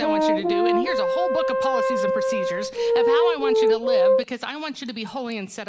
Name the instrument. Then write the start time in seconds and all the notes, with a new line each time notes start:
horn
0.00 D#4
0.43 F4
0.84 C5
2.74 A#4
3.39 A4
3.82 C5